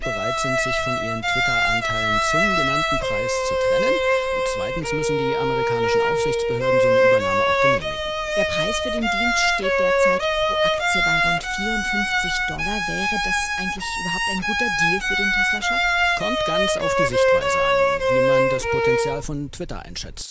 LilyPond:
\new Staff \with { instrumentName = "violin" } { \time 4/4 \tempo 4 = 100 e''2 f''4 e''4~ | e''4 c''2. | ais'2. c''4 | cis''4 dis''2 f''4 |
cis''4 dis''4 f''4 fis''4~ | fis''4 gis''2 ais''4 | gis''4 fis''4 f''4 dis''4 | cis''8 c''8 cis''4 c''4 ais'4 | }